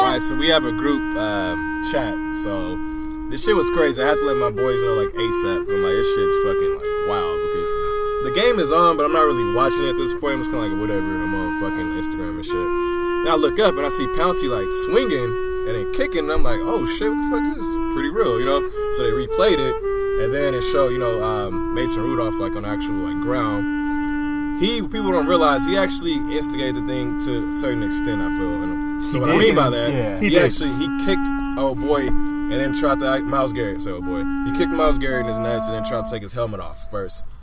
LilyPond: \new Staff \with { instrumentName = "clarinet" } { \time 4/4 \tempo 4 = 53 dis'2. f'8 gis'8 | g'8 f'8 g'4 gis'2 | f'4 dis'2 f'4 | fis'2~ fis'8 e'8 d'8 e'8 |
fis'8 gis'8 a'8 g'8 fis'4 e'4 | d'2 cis'4 d'4~ | d'2. cis'4 | d'2 cis'4 a4 | }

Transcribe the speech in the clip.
Right, so we have a group um, chat. So this shit was crazy. I had to let my boys know like ASAP because I'm like, this shit's fucking like wow because the game is on, but I'm not really watching it at this point. I'm just kind of like whatever. I'm on fucking Instagram and shit. And I look up and I see Pouncey like swinging and then kicking, and I'm like, oh shit, what the fuck is this? This is pretty real, you know? So they replayed it, and then it showed you know um, Mason Rudolph like on actual like ground. He people don't realize he actually instigated the thing to a certain extent. I feel, and so He what I mean by that, Yeah. he, He actually he kicked oh boy, and then tried to act, Myles Garrett. Oh boy, he kicked Myles Garrett in his nuts, and then tried to take his helmet off first.